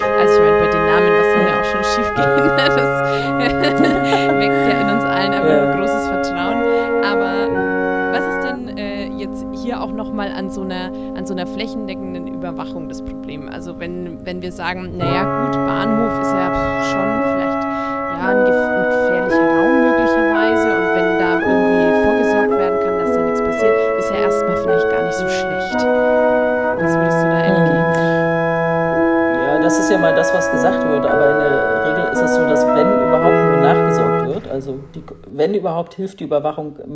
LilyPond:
<<
  \new Staff \with { instrumentName = "trumpet" } { \time 4/4 \tempo 4 = 56 dis''2 f''2~ | f''2. fis''4 | dis''1~ | dis''2 e''2~ |
e''4 fis''4 gis''4 fis''4 | gis''4 e''2 fis''4~ | fis''4 gis''2.~ | gis''4 fis''4. e''4. | }
  \new Staff \with { instrumentName = "horn" } { \time 4/4 c''2 cis''4 gis'4~ | gis'2 ais'2 | gis'1~ | gis'1~ |
gis'4 b'2 a'4 | gis'2 cis''2 | b'1 | cis''2 b'2 | }
  \new Staff \with { instrumentName = "trombone" } { \time 4/4 gis'2. cis'4~ | cis'1 | c'1~ | c'2 cis'2~ |
cis'4 dis'4 e'2 | dis'4 e'2. | dis'4 e'2.~ | e'2 dis'4 gis'4 | }
  \new Staff \with { instrumentName = "tuba" } { \time 4/4 gis2 cis2~ | cis4 cis'4 ais4 fis4 | gis1~ | gis2 cis2 |
cis'4 b4 e'2 | c'4 cis'8 b8 a8 gis8 a8 fis8 | b4 e2 e'8 dis'8 | cis'8 b8 a4 b4 e4 | }
>>